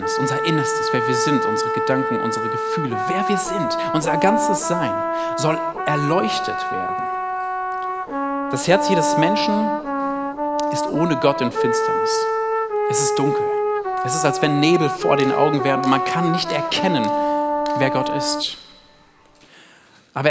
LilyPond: \new Staff \with { instrumentName = "trombone" } { \time 4/4 \tempo 4 = 104 a'1~ | a'4 fis'4 e'4 d'4 | e'2 fis'2~ | fis'2 cis'4 d'4~ |
d'4 cis'4 d'4 e'4 | a'2 gis'2 | fis'2 gis'4 fis'4~ | fis'8 e'8 d'2. | }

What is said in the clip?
ist, unser Innerstes, wer wir sind, unsere Gedanken, unsere Gefühle, wer wir sind, unser ganzes Sein soll erleuchtet werden. Das Herz jedes Menschen ist ohne Gott in Finsternis. Es ist dunkel. Es ist, als wenn Nebel vor den Augen wären und man kann nicht erkennen, wer Gott ist. Aber